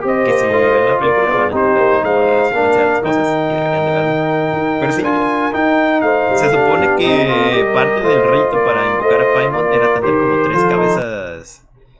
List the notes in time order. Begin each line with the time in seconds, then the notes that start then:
0.00 C4 G4 C5
0.07 D#5
0.26 A#3
0.50 A3 F4
1.00 A#3 A#4 D5
1.26 B3 G#4
1.51 C4 D#4 G4 C5
1.77 A#3
2.02 G#3 C5 F5
2.51 A#3 D4 A#4
3.02 D#3 D#4 G5
4.52 D#4
5.01 D4 F4 G#5
5.52 D#4 G5
6.01 A3 C5 F5
6.29 G3
6.41 A3
6.52 D4 G4
6.79 B3
7.02 C4 D#4 D#5
7.28 F4 A4
7.51 G3 G4 A#4
8.01 A3 F4 C5
8.52 A#3 A#4 D5
9.01 A3 C5 D#5
9.51 A#3 A#4 D5
10.01 D#3 G4 C5
10.52 F3 F4 A4
10.75 D#4